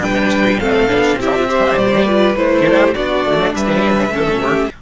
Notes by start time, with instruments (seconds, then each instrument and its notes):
0.00 cello G3, viola D4, violin B4 G5
0.59 cello A3, viola C4, violin A4 F5
0.88 cello B3, viola D4
1.16 cello C4, viola E4, violin G4 E5
1.35 viola F4
1.48 viola G4, violin C5
1.76 cello G3, violin D5
2.05 viola F4, violin B4
2.36 cello A3, viola E4, violin C5
2.67 violin A4
2.79 violin G4
2.94 cello B3, viola D4, violin F#4 D5
3.25 cello A3
3.55 cello G3, violin B4 E5
4.09 cello A3, viola C#4, violin A4
4.41 violin G4